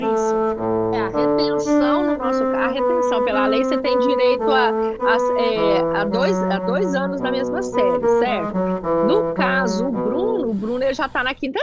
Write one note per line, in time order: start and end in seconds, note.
0.00 0.55 A3
0.56 1.11 A2
1.12 1.64 D3
1.64 2.19 D4
2.20 2.75 C4
2.75 3.30 B3
3.30 3.83 C4
3.83 4.38 B3
4.38 4.93 A3
4.98 5.53 B3
5.54 6.09 E3
6.09 7.17 F#3
7.17 7.71 B2
7.71 7.99 B3
8.01 8.25 A#3
8.25 8.52 G#3
8.52 8.80 F#3
8.82 9.35 E3
9.35 9.90 F#3
9.92 10.47 B2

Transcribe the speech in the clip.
isso? É, a retenção no nosso a retenção pela lei você tem direito a, a, é, a, dois, a dois anos na mesma série, certo? No caso, o Bruno, o Bruno ele já está na quinta